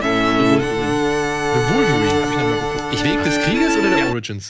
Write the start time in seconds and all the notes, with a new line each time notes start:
0.00 A2 C#4 A4 E5
0.59 D3 D4 F#5
2.97 D4
3.24 G5
3.51 C#4 E4 A5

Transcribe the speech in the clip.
The Wolverine. The Wolverine. Habe ich noch mal geguckt. Ich Weg des Krieges oder der Ja. Origins?